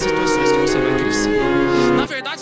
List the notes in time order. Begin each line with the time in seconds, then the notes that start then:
0.00 D#3 D#4 F#4 A#4
0.34 C#3
0.67 C3 G#4
1.03 G#2
1.36 C#3 C#4 F4
1.74 B3